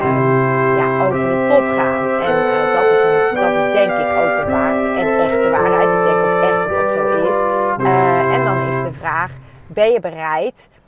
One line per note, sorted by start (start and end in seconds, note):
0.00 1.10 C3
0.00 1.10 E4
0.00 1.09 G4
0.00 1.11 C5
1.09 2.21 C4
1.09 2.22 G4
1.09 3.31 C5
1.09 2.25 E5
2.22 2.79 B3
2.22 3.33 A4
2.22 3.36 F#5
2.79 3.30 A3
3.30 4.41 B3
3.30 5.01 D5
3.30 3.88 G5
3.37 5.01 G4
3.88 4.44 F5
4.46 5.57 C4
4.46 5.58 E5
5.01 5.28 A4
5.01 6.70 C5
5.29 5.56 A#4
5.56 6.68 F3
5.56 6.67 A4
5.56 7.78 D5
6.67 7.77 G3
6.67 7.23 G4
6.67 7.78 B4
7.24 7.79 F4
7.77 8.88 C3
7.77 8.91 E4
7.77 8.89 G4
7.77 8.89 C5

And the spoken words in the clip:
Um, ja, over de top gaan. En uh, dat, is een, dat is denk ik ook een waar en echte waarheid. Ik denk ook echt dat dat zo is. Uh, en dan is de vraag: ben je bereid